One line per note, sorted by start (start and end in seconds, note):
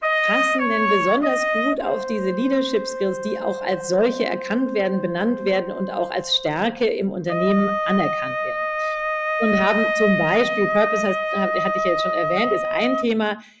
0.01 0.59 D#5
0.59 1.18 C#5
1.21 1.78 D#5
1.78 7.28 C5
7.28 13.07 D#5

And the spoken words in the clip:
passen denn besonders gut auf diese Leadership Skills, die auch als solche erkannt werden, benannt werden und auch als Stärke im Unternehmen anerkannt werden. Und haben zum Beispiel, Purpose hatte ich ja jetzt schon erwähnt, ist ein Thema,